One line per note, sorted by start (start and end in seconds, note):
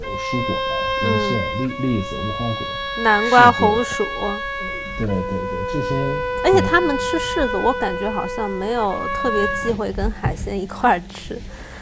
0.02 1.68 C5
1.68 5.06 C#5
5.07 8.87 B4
8.88 9.71 C#5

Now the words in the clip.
蔬果了，银杏、栗栗子、无花果、南瓜、红薯。对对对，这些。而且他们吃柿子，我感觉好像没有特别忌讳跟海鲜一块儿吃。